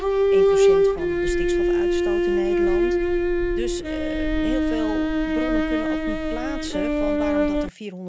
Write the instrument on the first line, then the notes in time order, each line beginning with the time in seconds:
viola
0.00 G4
0.98 F4
3.83 D#4
6.72 D4